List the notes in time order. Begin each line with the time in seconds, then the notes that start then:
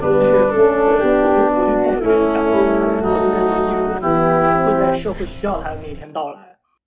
0.00 G3 B3 D4 B4
0.51 A3 C#4 A4
0.98 B3 D4 G4
1.52 F#4
2.00 A3 C#4 E4
2.52 G3
3.00 F#3 D#4 F#4
4.00 E3 B3 E4 G4
4.52 C4